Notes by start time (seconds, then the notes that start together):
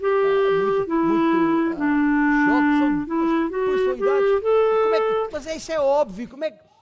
0.00 G4
0.86 E4
1.76 D4
3.06 E4
3.49 F#4
3.98 G4
4.41 A4